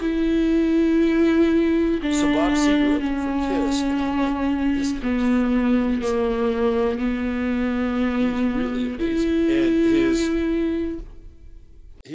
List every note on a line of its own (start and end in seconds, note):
0.00 2.00 E4
2.02 3.00 D4
3.00 5.00 C#4
5.02 6.01 B3
6.01 6.98 A#3
6.98 8.98 B3
8.99 10.99 E4